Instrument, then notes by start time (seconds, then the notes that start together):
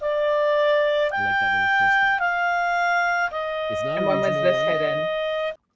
clarinet
0.00 D5
1.11 G5
2.19 F5
3.30 D#5